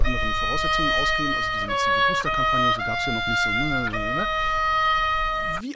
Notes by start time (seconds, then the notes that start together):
0.04 D#5
1.67 C#5
2.24 D#5
2.78 F5
3.92 D#5